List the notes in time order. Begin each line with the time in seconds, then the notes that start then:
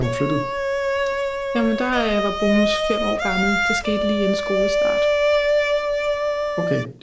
0.02 C#5
1.92 D#5
3.19 F5
3.83 D5